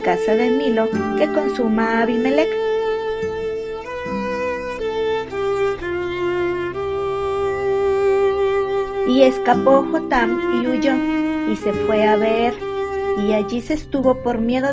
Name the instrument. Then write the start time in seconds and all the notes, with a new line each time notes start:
violin
0.00 A4
0.96 G4
1.91 A4
3.84 B4
4.79 A4
5.30 G4
5.81 F4
6.73 G4
10.17 F4
10.64 D#4
11.60 G#4
12.59 G4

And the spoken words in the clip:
casa de Milo que consuma a Abimelech. Y escapó Jotam y huyó, y se fue a Beer, y allí se estuvo por miedo